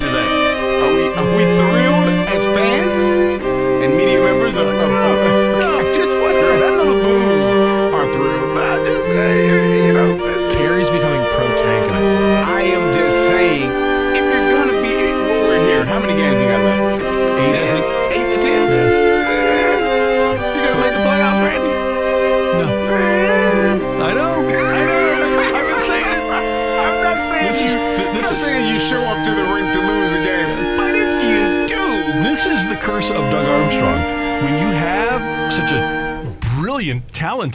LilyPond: <<
  \new Staff \with { instrumentName = "violin" } { \time 4/4 \tempo 4 = 53 dis''4 d''2 c''4 | d''4 dis''4 d''4 c''4~ | c''4 d''4. dis''8 f''4 | g''4 dis''4 d''4 dis''4 |
f''2 g''4 dis''4 | d''4 c''2 f''4~ | f''4 g''2 gis''4 | g''4 f''2 g''4 | }
  \new Staff \with { instrumentName = "violin" } { \time 4/4 d''8 c''4. b'4 g'4 | b'4 c''4 ais'2 | a'4 ais'2 c''4 | g'4. a'8 b'4 c''4~ |
c''8 a'8 b'8 c''8 d''4 c''4 | b'4 g'2 c''4 | ais'1~ | ais'4 c''4 ais'2 | }
  \new Staff \with { instrumentName = "viola" } { \time 4/4 dis'8 g'8 gis'8 d'8 g'8 f'8 dis'4 | g'1 | f'2 g'4 f'4 | d'4 dis'4 g'2 |
f'4 gis'4 g'2~ | g'8. f'16 dis'2. | d'4 dis'2 f'4 | dis'4. d'16 c'16 d'4 ais4 | }
  \new Staff \with { instrumentName = "cello" } { \time 4/4 c'4 f4 g4 c4 | g4 c'4 g4 dis4 | f4 ais4 a8 g8 a4 | b4 c'4 g4 c'8 ais8 |
a8 d'4 c'8 b8 g8 c'4 | g4 c4 c'8 ais8 a4 | ais4 dis4 dis'4 d'4 | dis'4 gis4 ais4 dis4 | }
>>